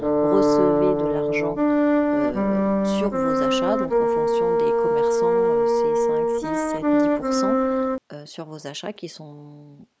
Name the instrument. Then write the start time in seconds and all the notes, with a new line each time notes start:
bassoon
0.00 D3
1.55 D4
2.34 G3
3.10 C4
3.89 A#3
6.41 D#4
6.81 D4
7.20 C4